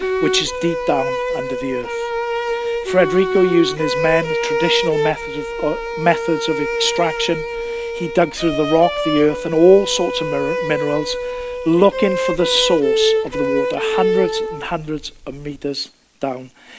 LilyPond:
\new Staff \with { instrumentName = "violin" } { \time 4/4 \tempo 4 = 131 fis'4 b'2. | ais'2~ ais'16 fis'4.~ fis'16~ | fis'16 b'4 ais'4. a'8 ais'8.~ | ais'1~ |
ais'2~ ais'16 dis''4 d''8.~ | d''16 b'2.~ b'8.~ | b'2 c''4 b'4 | a'4 b'4 a'2 | }